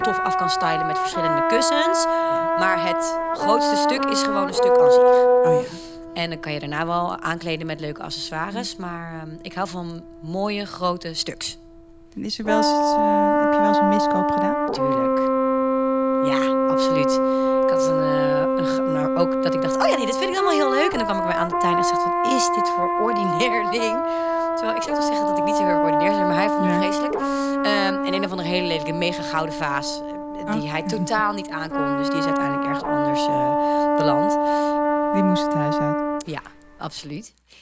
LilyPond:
\new Staff \with { instrumentName = "trombone" } { \time 4/4 \tempo 4 = 53 fis'4 e'2 d'8 cis'8 | b4 e'2.~ | e'2. d'4~ | d'4 c'2.~ |
c'2 g'8 e'8 f'4~ | f'4 e'4 d'2 | cis'4 d'2. | cis'4 d'2. | }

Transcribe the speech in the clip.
tof af kan stylen met verschillende kussens. Maar het grootste stuk is gewoon een stuk aan zich. Oh ja. En dan kan je daarna wel aankleden met leuke accessoires. Maar ehm, ik hou van mooie grote stuks. En is er wel eens iets, eh, heb je wel eens een miskoop gedaan? Tuurlijk. Ja, absoluut. Ik had een, eh, een maar ook dat ik dacht, oh ja, nee, dit vind ik dan wel heel leuk. En dan kwam ik bij aan de tuin en zegt, wat is dit voor ordinair ding? Terwijl ik zou toch zeggen dat ik niet zo heel erg ordinair ben, maar hij vond het Ja. vreselijk. Ehm, en een of andere hele lelijke, mega gouden vaas eh, die Oh. hij totaal niet aankon. Dus die is uiteindelijk ergens anders eh, beland. Die moest het huis uit. Ja, absoluut.